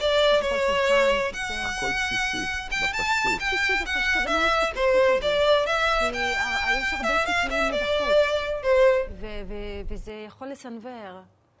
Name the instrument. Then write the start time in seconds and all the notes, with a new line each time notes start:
violin
0.00 D5
0.41 C#5
1.33 F#5
2.70 G5
2.93 A5
3.39 G5
3.85 F#5
4.26 E5
4.75 C5
5.22 D5
5.66 E5
6.13 G5
7.03 E5
7.25 F5
7.50 E5
7.71 D5
8.62 C5